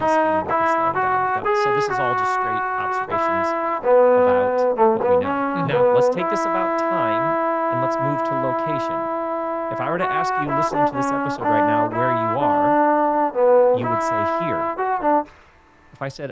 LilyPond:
\new Staff \with { instrumentName = "trombone" } { \time 4/4 \tempo 4 = 126 dis'4 e'4 fis'4 gis'4 | fis'2~ fis'8 e'4. | b2 a8 b8 cis'4 | b4 e'2.~ |
e'1~ | e'4 fis'4 e'8 d'8 cis'4 | d'4 e'4 d'2 | b4 e'2 fis'8 d'8 | }